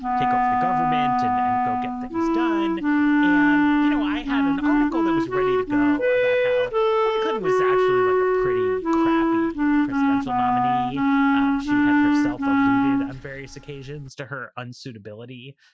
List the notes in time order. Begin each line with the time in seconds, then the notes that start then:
0.00 B3
2.10 E4
2.80 D4
4.23 C#4
4.59 D4
4.90 E4
5.28 F#4
5.66 D4
5.98 B4
6.71 A4
7.41 F#4
8.81 E4
9.54 D4
9.87 C#4
10.24 B3
10.92 C#4
11.63 D4
12.38 C#4